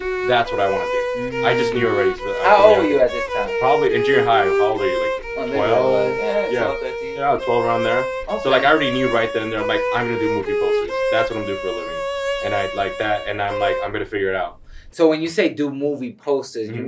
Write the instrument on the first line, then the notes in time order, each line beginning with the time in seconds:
violin
0.00 F#4
0.44 B4
1.30 A#4
1.74 F#4
2.18 B4
3.08 C#5
3.27 B4
3.46 A#4
3.89 G#4
4.31 G4
4.76 C5
5.22 A#4
7.38 C5
8.29 C#5
9.57 B4
9.99 A#4
10.45 G#4
10.88 C5
11.29 C#5
13.47 C5